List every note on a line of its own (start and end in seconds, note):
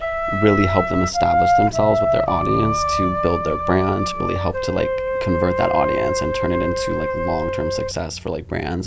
0.00 1.12 E5
1.13 1.70 F5
1.72 2.26 E5
2.26 4.52 D5
4.52 7.91 C5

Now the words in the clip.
really help them establish themselves with their audience to build their brand, to really help to like convert that audience and turn it into like long-term success for like brands